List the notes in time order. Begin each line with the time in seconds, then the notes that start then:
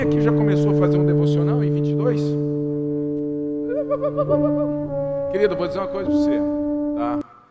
0.00 D3
4.29 D4
4.86 C#4
6.04 D4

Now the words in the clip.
aqui já começou a fazer um devocional em 22? Querido, vou dizer uma coisa para você, tá?